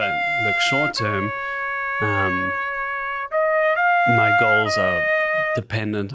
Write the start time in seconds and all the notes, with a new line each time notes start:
0.00 F5
0.96 C#5
3.31 D#5
3.76 F5
4.64 D#5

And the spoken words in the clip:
I look short term, um, my goals are dependent